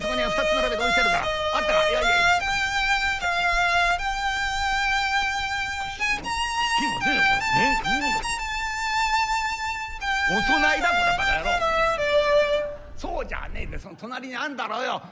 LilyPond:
\new Staff \with { instrumentName = "violin" } { \time 4/4 \tempo 4 = 150 dis''2 f''4 dis''4~ | dis''4 f''4 g''2 | f''2 g''2~ | g''2. gis''8 ais''8~ |
ais''4. g''4 a''4 g''8 | a''8 ais''8 a''2.~ | a''4 g''2 f''4 | g''8 f''8 e''4 d''2 | }